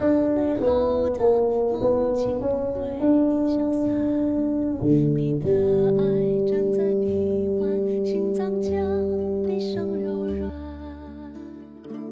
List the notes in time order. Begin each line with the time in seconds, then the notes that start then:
0.00 D4
0.60 B3
1.19 A#3
1.81 B3
2.40 C#4
2.99 D4
4.81 D3
5.43 G3